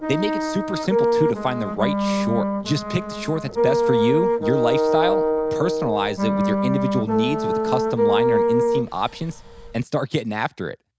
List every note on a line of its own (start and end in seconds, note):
0.00 0.88 D#4
0.89 1.33 A#3
1.33 1.76 G#3
1.76 2.63 G3
2.63 3.51 G#3
3.55 4.39 A#3
4.39 6.16 D#3
6.16 7.05 G3
7.07 7.95 A3
7.96 8.84 A#3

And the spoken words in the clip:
They make it super simple too to find the right short. Just pick the short that's best for you, your lifestyle, personalize it with your individual needs with custom liner and inseam options, and start getting after it.